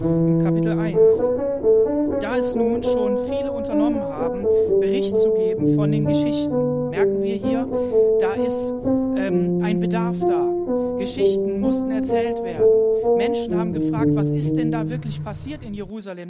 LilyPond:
\new Staff \with { instrumentName = "tuba" } { \time 4/4 \tempo 4 = 129 e2 a8 b8 cis'8 a8 | d'8 cis'8 b8 ais8 b4 cis'4 | d'8 cis'8 b8 a8 g4 a4 | d4 d'4 b4 g4 |
c'8 b8 a4 b4 c'4 | f2 f'4 b4 | g4 c'4 ais4 a4 | ais4 f8 dis8 d4 dis4 | }